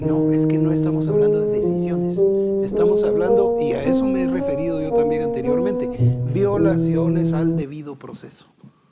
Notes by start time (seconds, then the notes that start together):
0.00 D#3
1.07 G#3
1.62 F3
2.15 G3
2.73 G#3
3.26 A#3
3.85 C4
4.38 C#4
4.90 A#3
5.43 B3
5.99 B2
6.55 E3